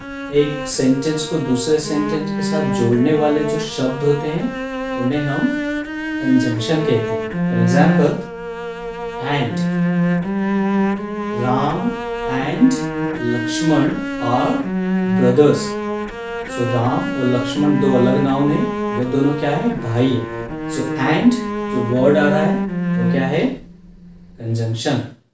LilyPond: \new Staff \with { instrumentName = "cello" } { \time 4/4 \tempo 4 = 82 cis'8 c'8 ais4. gis8 g4 | a4 ais4 c'4 d'4 | dis'4 a4 f4 ais4~ | ais4 f4 g4 gis4 |
ais4 dis4 dis'4 cis'4 | fis4 gis4 ais8 c'8 cis'4 | g4 gis4 ais4 ais,4 | dis4 gis4 g4 f4 | }